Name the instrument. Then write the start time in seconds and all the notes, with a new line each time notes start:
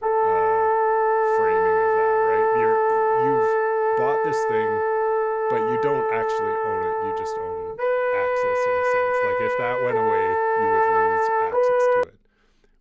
horn
0.01 A4
7.77 B4
9.90 A4
11.52 B4